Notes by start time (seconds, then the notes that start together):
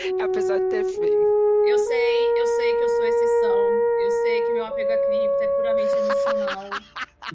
0.00 F#4
0.93 G#4
1.85 A#4
4.68 C#5